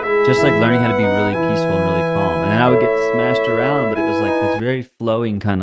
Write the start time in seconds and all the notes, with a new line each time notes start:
0.00 G#3 E4 G#4 E5
0.38 E3
0.67 B3 B4 F#5
1.01 D#4
1.32 E3 E4 G#5
2.63 A3 C#5 E5
3.94 E4 B4 G#5
4.25 D#4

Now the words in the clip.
just like learning how to be really peaceful and really calm. And then I would get smashed around, but it was like this very flowing kind